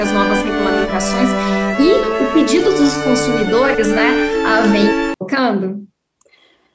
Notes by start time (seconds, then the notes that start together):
0.00 B3 D4 D5 G5
0.45 A3 F#5
0.86 G3 B4 E5
1.73 A3 A4 C#5
2.56 D3 D5 F#5
3.44 D4 A4
3.89 G5
4.31 C#4 E4 A5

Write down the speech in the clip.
as novas regulamentações e o pedido dos consumidores, né, vem colocando?